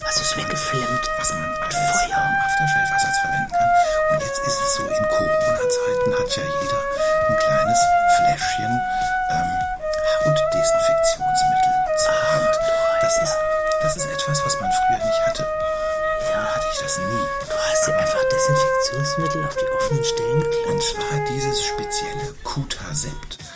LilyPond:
\new Staff \with { instrumentName = "flute" } { \time 4/4 \tempo 4 = 86 dis''2~ dis''8 f''8 g''4~ | g''4 f''8 dis''8 cis''4 dis''4 | b'4 cis''4 dis''4 f''4 | fis''2 dis''4 e''4 |
fis''4 dis''4 e''4 dis''4 | cis''4 fis''8 e''8 dis''2 | cis''4 dis''4 c''4 cis''4 | c''8 ais'4. gis'2 | }